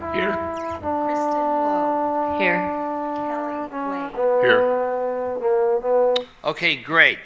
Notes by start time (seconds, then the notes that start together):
0.00 E4
0.81 D4
3.70 C#4
4.16 B3
5.39 A#3
5.81 B3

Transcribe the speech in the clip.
Here. Kristen Lowe, Here. Kelly Wade. Here. Okay, great.